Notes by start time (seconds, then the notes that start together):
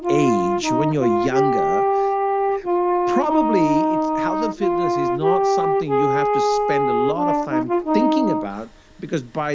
0.00 F4
0.60 D#4
0.96 F4
1.29 G4
2.61 F4
3.23 D#4
4.56 F4
5.18 G4
5.85 G#4
7.14 D4
7.47 D#4
7.65 F4
7.83 D#4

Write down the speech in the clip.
age, when you're younger, probably it's health and fitness is not something you have to spend a lot of time thinking about because by